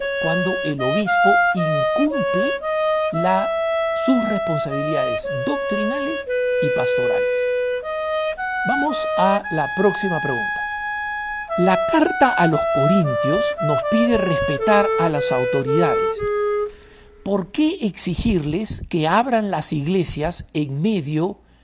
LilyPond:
\new Staff \with { instrumentName = "clarinet" } { \time 4/4 \tempo 4 = 115 cis''4. dis''8 f''4 dis''4 | cis''4 dis''4 e''2~ | e''4 dis''4 cis''2 | b'2. dis''4 |
fis''4 dis''4 gis''2~ | gis''2 e''4 fis''4 | e''4 d''4 e''8 d''8 cis''4 | a'4 b'4 a'4 gis'4 | }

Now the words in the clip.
cuando el obispo incumple la, sus responsabilidades doctrinales y pastorales. Vamos a la próxima pregunta. La carta a los Corintios nos pide respetar a las autoridades. ¿Por qué exigirles que abran las iglesias en medio